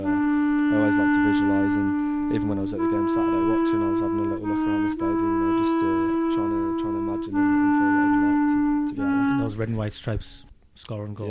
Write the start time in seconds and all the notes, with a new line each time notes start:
0.00 D4
2.74 E4
4.39 D#4
4.96 E4
7.30 D4
8.93 C#4